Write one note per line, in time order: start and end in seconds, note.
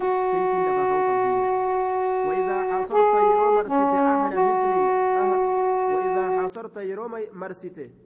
0.00 2.86 F#4
2.91 3.63 G#4
3.65 4.32 C#4
4.32 6.49 F#4